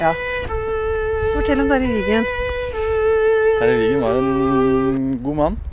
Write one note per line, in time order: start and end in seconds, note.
0.00 0.45 B4
0.47 1.83 A4
1.84 2.72 B4
2.72 4.05 A4
4.05 4.95 G4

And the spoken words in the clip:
Ja. Fortell om Terje Vigen. Terje Vigen var en god mann.